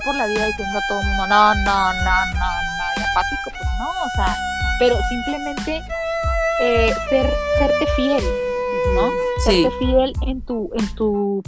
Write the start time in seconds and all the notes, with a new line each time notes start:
0.00 G#5
0.58 G5
1.75 F#5
2.34 G5
3.54 F#5
5.89 E5
7.06 D5
8.21 B4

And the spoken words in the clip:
por la vida diciendo a todo el mundo, no, no, no, no, no, y apático, pues no, o sea, pero simplemente eh, ser, serte fiel, ¿no? Serte fiel en tu, en tu,